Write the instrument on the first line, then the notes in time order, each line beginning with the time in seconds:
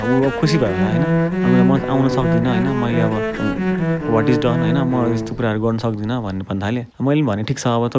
cello
0.00 B3
0.24 A#3
0.43 G#3
0.68 F#3
0.90 E3
1.30 F#3
1.78 B2
2.20 E3
2.47 F#3
2.66 G#3
2.91 E3
3.12 A3
3.36 C#4
3.57 F#3
3.79 E3
4.00 D3
4.45 E3
4.89 A2